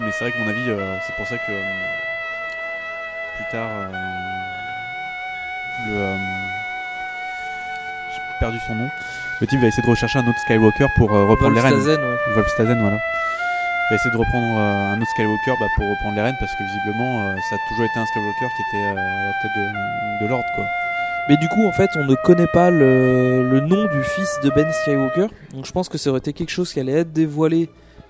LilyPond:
\new Staff \with { instrumentName = "trumpet" } { \time 4/4 \tempo 4 = 76 dis''4 e''2.~ | e''4 fis''2.~ | fis''1 | gis''2 c''4 d''4 |
e''4 f''4 g''4 a''4 | g''2 a''2 | g''4 f''2. | dis''2 d''4 dis''4 | }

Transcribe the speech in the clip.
Mais c'est vrai que mon avis, euh, c'est pour ça que euh, plus tard, euh, le euh, perdu son nom. Le type va essayer de rechercher un autre Skywalker pour euh, reprendre les rênes. Ouais. Wolfstazen, voilà. Va essayer de reprendre euh, un autre Skywalker bah, pour reprendre les rênes parce que visiblement euh, ça a toujours été un Skywalker qui était à la tête de, de l'ordre quoi. Mais du coup, en fait, on ne connaît pas le, le nom du fils de Ben Skywalker. Donc je pense que ça aurait été quelque chose qui allait être dévoilé